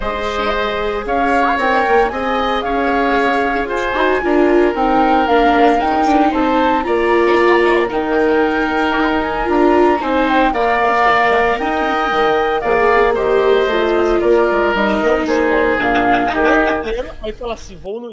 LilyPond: <<
  \new Staff \with { instrumentName = "flute" } { \time 4/4 \tempo 4 = 114 dis''2 f''4 g''4 | gis''4 f''2 gis''4~ | gis''4 g''4 f''4 g''4 | a''4 ais''2 g''4~ |
g''4. gis''8 ais''4 gis''8 g''8 | f''2 g''2 | f''4 dis''2 d''4 | dis''4 c''4 f''4 dis''4 | }
  \new Staff \with { instrumentName = "oboe" } { \time 4/4 c''2 cis''2 | dis''4 cis''2 c''4 | ais'1 | c''4 d''2 ais'4~ |
ais'2. c''4 | d''2 dis''2 | d''4 c''2 ais'4~ | ais'4 gis'2 g'4 | }
  \new Staff \with { instrumentName = "viola" } { \time 4/4 gis'2. ais'4 | gis'2.~ gis'8 fis'8 | f'4 dis'4 d'4 dis'4~ | dis'4 f'2 dis'4~ |
dis'2 f'4 dis'4 | ais'1 | gis'4 g'4 f'2 | dis'2 d'4 dis'4 | }
  \new Staff \with { instrumentName = "bassoon" } { \time 4/4 gis2 cis'4 c'8 ais8 | c'4 cis'2 f'8 dis'8 | d'4 c'4 ais4 dis'8 d'8 | c'4 ais2 dis4~ |
dis4 dis'4 d'4 c'4 | ais2 dis'4 dis4 | ais2 a4 ais8 gis8 | g8 dis8 ais4 ais,4 dis4 | }
>>